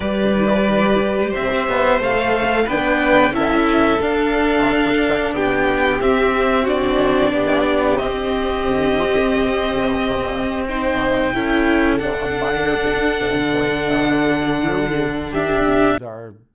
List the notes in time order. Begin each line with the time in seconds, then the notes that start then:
0.00 G3 G4 B4 D5
1.29 C4 C5 E5
1.68 B3
1.99 A3 A4 F5
2.65 B3 D4 B4 G5
3.31 C#4 E4 A4 E5
4.00 D4 F5
5.32 B3 G4 G5
6.00 C4 E5
6.63 D4 F#4 D5
7.32 B3 G4
7.97 C4 D#5
10.67 D#4 C5 G5
11.33 C#4 E4 A4
11.98 D4 F#5
13.34 D3
15.31 D4 G4 E5